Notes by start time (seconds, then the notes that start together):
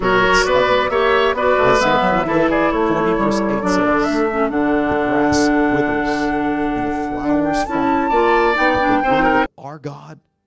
0.00 F#3 F#4 A#4 C#5
0.44 B3 B4 D5
0.89 A#3 G4 C#5 E5
1.33 B3 F#4 B4 D5
1.58 A3
1.79 G#3 B3 E5
2.00 F#3
2.24 E3 E4 A4
2.50 G#4 D5
2.71 A3 A4 C#5
3.17 G3
3.61 F#3 D4 D5
3.85 D3
4.03 A3 E5
4.31 C#4
4.49 D3 D4 F#5
7.22 D4
7.44 G5
7.65 C#4 E4 A5
8.09 A#3 F4 D5
8.54 B3 D#4 G5
8.80 D4
9.03 C4 D#4 C5
9.23 A#4